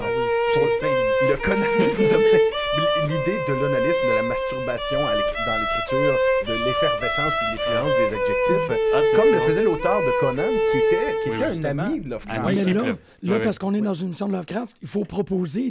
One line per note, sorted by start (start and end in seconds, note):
0.00 0.80 A#4
0.80 1.36 C5
1.39 1.95 A#4
1.97 2.51 A4
2.51 3.07 D5
3.09 4.77 C5
4.77 5.33 D5
5.34 5.87 E5
5.87 6.43 C5
6.46 7.00 D5
7.00 7.56 E5
7.57 7.83 D5
7.83 8.11 C5
8.13 8.68 B4
8.68 9.79 A4
9.79 10.35 B4
10.36 11.48 A4